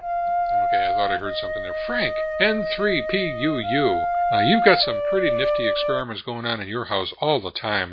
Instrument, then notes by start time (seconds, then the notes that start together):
flute
0.00 F5
1.21 D#5
3.61 F5
4.81 D5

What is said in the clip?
Okay, I thought I heard something there. Frank, N3PUU. Uh, you've got some pretty nifty experiments going on in your house all the time,